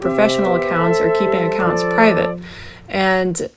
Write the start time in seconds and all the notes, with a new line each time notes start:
0.00 C4 G4 C5 E5
0.42 B3
0.77 A3 A4
1.21 G3
1.59 F3 D5